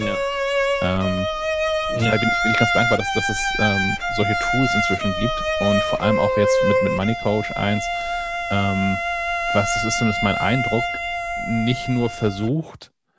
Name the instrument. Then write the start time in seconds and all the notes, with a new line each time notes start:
violin
0.00 C#5
1.00 D#5
2.00 F5
2.98 G5
4.00 F5
4.99 D#5
6.00 C5
7.02 F5